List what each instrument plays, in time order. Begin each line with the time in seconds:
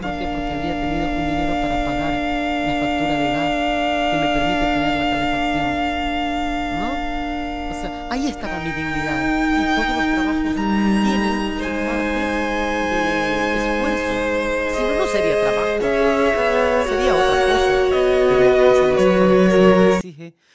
0.00 cello A#3, viola D4, violin A#4 F5
8.44 cello D#4, viola D#4, violin G5
10.55 cello G3, violin A#5
11.59 cello G#3, violin C5 G#5
14.72 viola G#4, violin D#5
15.80 cello C#4, violin C#5 E5
16.35 cello B3
16.84 cello A#3, viola F#4, violin F#5
17.91 cello B3, violin D#5
18.45 violin B4
18.96 cello F#3, violin C#5
19.48 violin A#4